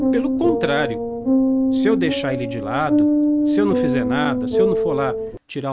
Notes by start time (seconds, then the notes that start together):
0.00 C4
0.43 A#3
1.24 C4
2.06 C#4
2.87 D4
3.70 B3
4.51 A3